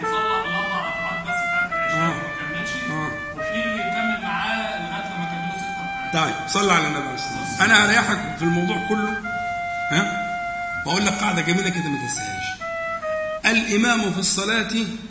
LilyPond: \new Staff \with { instrumentName = "trumpet" } { \time 4/4 \tempo 4 = 143 a'4 d''4 e''4 f''4 | e''4 d''2. | dis''4 f''4 g''2~ | g''1~ |
g''2.~ g''8 f''8 | g''2 f''2~ | f''2 fis''2 | gis''4 fis''4 e''4 dis''4 | }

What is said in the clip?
وصلى الاربع ركعات بس بتاعت العشاء آه. وما كملش آه. وفي اللي كمل معاه لغاية لما كملوا ست ركعات طيب صلى على النبي عليه الصلاة والسلام أنا أريحك في الموضوع كله ها؟ واقول لك قاعدة جميلة كده ما تنساهاش. الإمام في الصلاة